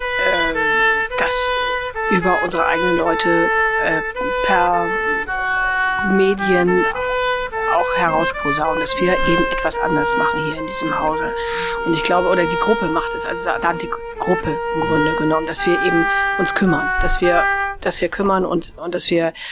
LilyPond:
\new Staff \with { instrumentName = "oboe" } { \time 4/4 \tempo 4 = 108 b'4 a'4 b'4. a'8 | gis'8 b'4 a'2 b'8~ | b'8 a'4 fis'2 g'8 | a'8 b'4 a'8 b'8 c''8 d''8 b'8 |
c''4. ais'4. c''4 | ais'1~ | ais'4. a'8 ais'2 | g'2 fis'4 g'4 | }